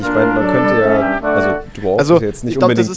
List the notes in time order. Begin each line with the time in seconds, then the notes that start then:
0.00 A#2 D4 F4 A#4
0.39 F#3 A4 D5
0.61 G3
0.77 A3 C#4 E5
0.99 G2 G4
1.18 D3 A3 F#4 D5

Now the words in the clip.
Ich meine, man könnte ja, also du brauchst Also, jetzt nicht ich glaub, unbedingt das